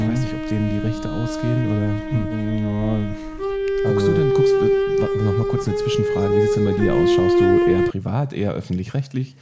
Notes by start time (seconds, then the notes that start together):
0.00 D#4
3.39 G4
5.67 G#4
6.79 F4